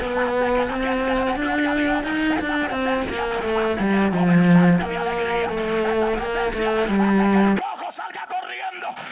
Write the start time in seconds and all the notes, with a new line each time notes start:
0.00 B3
0.69 C4
1.35 D4
2.03 D#4
2.40 D4
2.70 C4
3.09 A#3
3.43 A3
3.79 G3
4.11 F3
4.81 A#3
5.49 A3
6.18 A#3
6.53 A3
6.88 G3